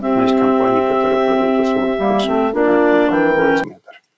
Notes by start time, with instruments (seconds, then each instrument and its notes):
0.00 clarinet C4 E5, bassoon C4, horn G4
1.97 bassoon G3, clarinet A#3
2.23 bassoon A3, clarinet C4
2.52 bassoon A#3, clarinet D4 D5, horn F4
3.09 bassoon E3, horn A#4, clarinet G5
3.35 clarinet C#4